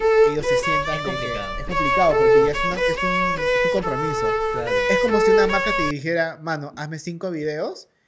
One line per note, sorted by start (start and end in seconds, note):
0.00 0.40 A4
0.42 0.62 B4
0.62 0.83 C#5
0.83 1.68 D5
1.70 2.10 C#5
2.10 2.52 A4
2.54 2.75 C#5
2.77 2.96 B4
2.96 3.37 C#5
3.37 3.79 B4
3.82 4.66 A4
4.66 5.08 B4
5.08 5.49 A4
5.49 5.91 C#5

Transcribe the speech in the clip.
ellos se sientan. Es de que- complicado. es complicado porque Muy ya es, una- es, un, es un compromiso. Claro. Es como si una marca te dijera, mano, hazme cinco videos